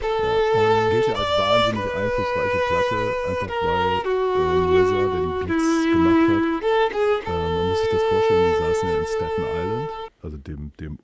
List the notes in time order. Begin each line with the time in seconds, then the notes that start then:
0.02 A4
1.14 D5
1.74 B4
3.48 A#4
4.04 F#4
5.47 E4
6.61 A4
6.92 G#4
7.25 A4